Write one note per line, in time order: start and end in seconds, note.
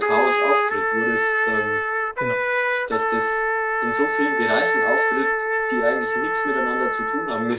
0.01 0.70 G#4
0.70 2.14 A4
2.16 2.88 B4
2.90 7.58 A4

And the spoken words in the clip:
Chaos auftritt, wo das, ähm, genau. dass das in so vielen Bereichen auftritt, die eigentlich nichts miteinander zu tun haben. Mir